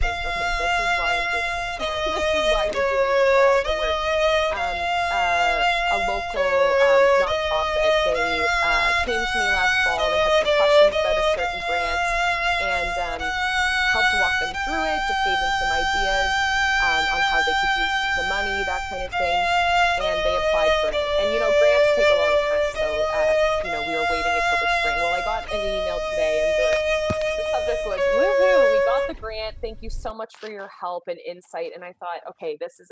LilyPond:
\new Staff \with { instrumentName = "violin" } { \time 4/4 \tempo 4 = 66 f''2 dis''4 cis''4 | dis''4 f''2 cis''4 | dis''4 f''4 fis''4 dis''8 d''8 | dis''8 f''2 fis''4. |
g''1~ | g''4 f''4 dis''4 d''4~ | d''4 dis''4 f''2 | dis''2~ dis''8. cis''4~ cis''16 | }